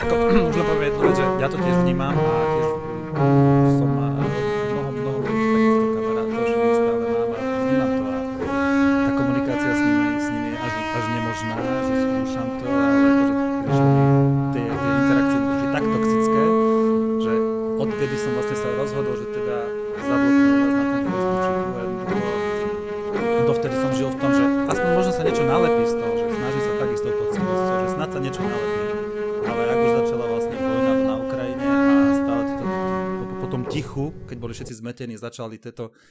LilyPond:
\new Staff \with { instrumentName = "double bass" } { \time 4/4 \tempo 4 = 57 ais8 gis8 fis8 f8 dis4 cis4 | gis4 a4 ais4 c'4 | cis'4 d'4 dis'4 c'4 | cis'4 cis4 cis'4 a4~ |
a4 gis2 cis'4 | fis4 gis4 ais8 c'8 cis'8 b8 | ais4 gis4 fis4 gis4 | ais4 c'4 cis'4 fis4 | }